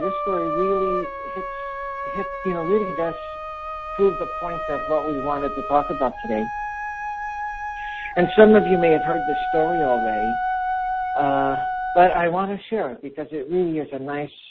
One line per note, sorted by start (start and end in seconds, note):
0.00 1.02 D5
1.02 3.04 C#5
3.04 6.09 D#5
6.11 8.13 G#5
8.13 12.19 F#5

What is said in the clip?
This story really hits, hit, you know, really does prove the point of what we wanted to talk about today. And some of you may have heard this story already, uh, but I want to share it because it really is a nice